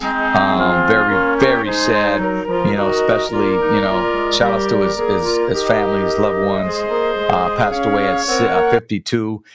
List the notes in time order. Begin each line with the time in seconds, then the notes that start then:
0.00 G#3 C4 D#4 G#4
0.55 F3 F4
1.08 A#3 C#4 C#5
1.37 G4
1.64 G#3 D#4 G#4 C5
2.17 F#3 A#4
2.47 F3 F4
2.73 D#3 F#4 D#5
3.29 A#3 F4 D5
3.58 D#4
3.89 F4
4.13 G#3
4.39 G3 G4
4.95 A#3 G#4
5.22 F4
5.50 D#3 G4 D#5
6.61 G#3 G#4 C5
6.88 A#3
7.14 G#3
7.69 C#4 C#5 F5
8.25 C4 A#4 F#5
8.52 A#3